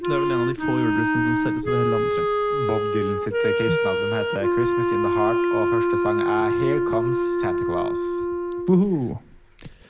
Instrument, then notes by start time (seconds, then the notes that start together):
clarinet
0.00 F4
0.56 D#4
1.63 G#4
3.30 A#4
4.40 F4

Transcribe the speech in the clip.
Det er vel en av de få julebrusene som selges over hele landet, tror jeg. Bob Dylan sitt kristenalbum heter 'Christmas in the Heart', og første sang er 'Here Comes Santa Claus'. Woohoo.